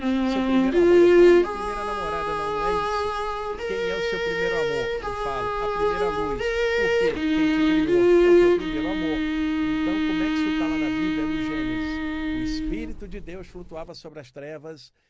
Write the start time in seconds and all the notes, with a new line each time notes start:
0.00 C4
0.72 F4
1.44 G#4
3.58 A#4
5.02 G#4
6.40 A#4
7.15 D#4
7.87 F4
8.59 D#4